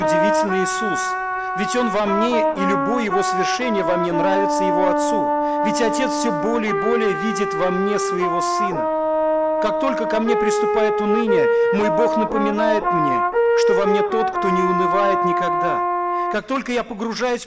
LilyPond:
\new Staff \with { instrumentName = "trombone" } { \time 4/4 \tempo 4 = 117 dis'4 fis'2. | e'8 dis'8 cis'4 fis'4 e'4 | d'1~ | d'4 g'2. |
f'4 dis'2. | gis'2 ais'4 dis'4 | cis'8 dis'8 f'4 ais'4 gis'8 fis'8 | f'1 | }